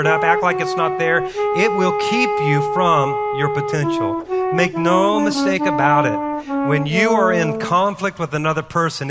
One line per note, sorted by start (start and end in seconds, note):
0.00 0.43 G#4
0.43 1.30 F#4
1.33 3.78 G#4
3.78 4.22 E4
4.25 4.69 F#4
4.70 5.12 E4
5.12 5.32 D4
5.32 5.54 C#4
5.56 6.42 D4
6.44 6.87 C#4
6.87 7.74 A3